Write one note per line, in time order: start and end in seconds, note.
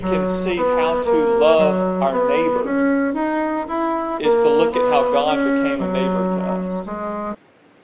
0.01 0.54 F#3
0.56 1.05 B3
1.05 1.57 A#3
1.58 2.11 F#3
2.11 2.64 B3
2.64 3.14 C#4
3.14 3.66 D#4
3.68 4.20 E4
4.23 4.71 A#3
4.71 5.24 B3
5.25 5.78 C#4
5.79 6.84 F#3
6.85 7.35 G#3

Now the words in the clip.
can see how to love our neighbor is to look at how God became a neighbor to us.